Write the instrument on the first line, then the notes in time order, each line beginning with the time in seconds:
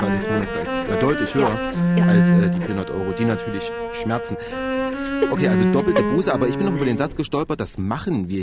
cello
0.00 G3
0.21 A3
0.44 A#3
0.65 C4
0.86 A3
1.11 D4
1.30 A#3
1.52 C4
1.73 F3
2.66 A#3
4.50 C4
4.93 C#4
5.35 F#3
5.78 G#3
6.21 C#3